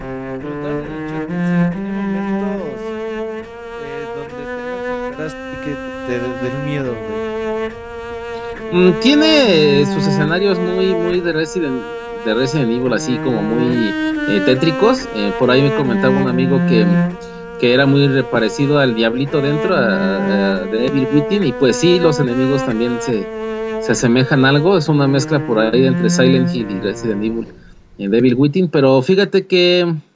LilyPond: \new Staff \with { instrumentName = "cello" } { \time 4/4 \tempo 4 = 70 c8 d8 dis8 f8 g4 a4 | ais4 b4 c'2 | a4 ais4 a4 g4 | a4 ais2 dis4 |
dis'8 d'8 c'8 ais8 a8 g8 f4 | ais2~ ais8 a8 g4 | a4 b4 c'8 ais8 a4 | ais4 dis4 f4 ais,4 | }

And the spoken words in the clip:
Preguntaron en el chat que si tiene momentos eh, donde te hagan saltar así que te dé del miedo, güey. Mm, tiene sus escenarios muy, muy de Resident, de Resident Evil, así como muy eh, tétricos. Eh, por ahí me comentaba un amigo que, que era muy re- parecido al Diablito dentro, a, de Evil Within, y pues sí, los enemigos también se, se asemejan algo. Es una mezcla por ahí entre Silent Hill y Resident Evil en Devil Within, pero fíjate que